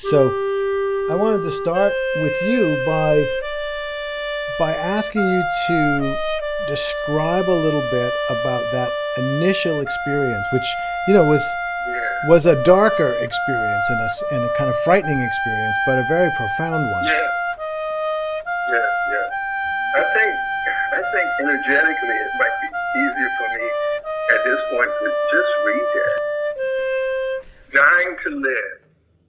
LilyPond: \new Staff \with { instrumentName = "clarinet" } { \time 4/4 \tempo 4 = 70 g'2 c''2 | d''2 f''4 dis''8 d''8~ | d''2.~ d''8 f''8~ | f''2~ f''8 d''4 f''8~ |
f''8 d''4 g''2 f''8~ | f''8 dis''4 f''4 g''4.~ | g''8 f''8 g''4. f''8 g''8 d''8 | dis''4 d''2 c''4 | }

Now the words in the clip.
So, I wanted to start with you by by asking you to describe a little bit about that initial experience, which you know was Yeah. was a darker experience and a and a kind of frightening experience, but a very profound one. Yes. Yes, yes. I think I think energetically it might be easier for me at this point to just read that. Dying to live.